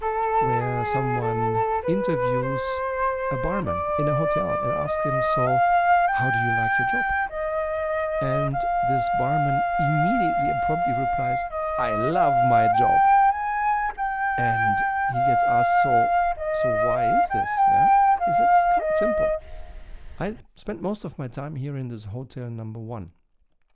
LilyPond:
\new Staff \with { instrumentName = "flute" } { \time 4/4 \tempo 4 = 99 a'4 gis'4 a'4 b'4 | c''2 d''2 | dis''4 f''4 g''2 | dis''2 f''2~ |
f''2. dis''4 | f''4 g''4 gis''4 g''4~ | g''4 f''2 dis''4 | f''8 g''16 gis''16 g''4 f''4 dis''4 | }